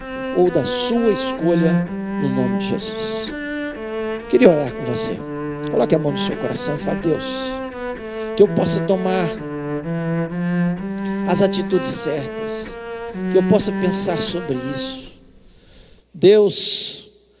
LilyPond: \new Staff \with { instrumentName = "cello" } { \time 4/4 \tempo 4 = 128 c'4 b4 c'4 f4 | g2 a4 d'4 | a4 ais4 a4 d4~ | d4 g8 a8 b8 g8 c'4~ |
c'8 b8 a4 e4 a4 | d4 e4 f4 g4~ | g4 c'8 ais8 a4 ais4 | fis4 g4 a8 ais8 c'4 | }